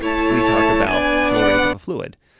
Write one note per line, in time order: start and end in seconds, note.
0.00 0.87 A3
0.00 0.87 E4
0.00 0.89 C#5
0.00 0.87 A5
0.87 1.73 B3
0.87 1.73 D4
0.87 1.73 D5
0.87 1.30 G#5
1.34 1.73 F#5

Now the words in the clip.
we talk about flow rate of a fluid.